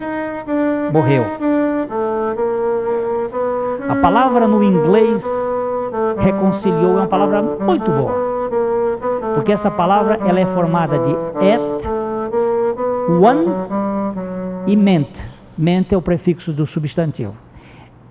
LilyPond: \new Staff \with { instrumentName = "bassoon" } { \time 4/4 \tempo 4 = 127 dis'4 d'4 dis'4 d'4 | a4 ais2 b4 | cis'4 b4 ais4 b4~ | b8 a8 g4 a4 d4 |
g8 a8 b4 ais4 b8 a8 | gis4 a8 g8 fis4 e4 | d4 a4 ais4 b4 | e8 fis8 g4 fis2 | }